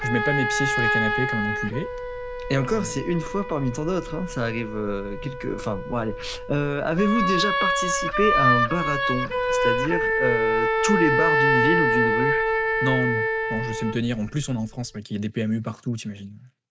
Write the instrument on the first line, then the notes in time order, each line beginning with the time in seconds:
oboe
0.00 G#4
1.72 B4
6.96 C#5
8.12 D5
8.68 C#5
9.29 B4
9.89 A4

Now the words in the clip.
Je mets pas mes pieds sur les canapés comme un enculé. Et encore, c'est une fois parmi tant d'autres. hein. Ça arrive euh, quelques. Enfin, bon, allez. Euh, Avez-vous déjà participé à un barathon? C'est-à-dire euh, tous les bars d'une ville ou d'une rue? Non, non, non, je sais me tenir. En plus on est en France, mec, il y a des PMU partout, t'imagines.